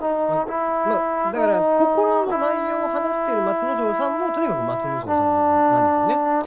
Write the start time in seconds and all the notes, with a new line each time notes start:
0.00 D#4
0.47 E4
1.35 D#4
2.30 E4
5.06 D4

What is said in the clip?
まあ、まあ、だから心の内容を話している松之丞さんもとにかく松之丞さんなんですよね。